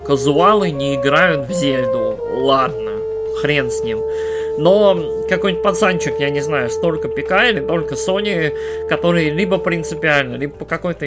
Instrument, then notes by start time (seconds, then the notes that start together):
horn
0.00 G#4
0.72 C#5
1.47 C5
2.18 A#4
2.57 A4